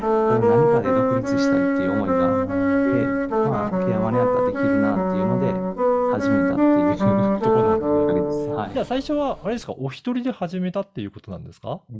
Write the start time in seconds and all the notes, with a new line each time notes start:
0.00 A3
0.39 A#3
0.83 C4
1.21 C#4
2.06 C4
2.46 C#4
3.30 A3
3.50 G#3
3.70 F#3
4.09 B3
4.53 C#4
4.94 F#3
5.75 B3
6.16 C#4
6.55 D4
6.98 G3
7.39 A3
7.78 D3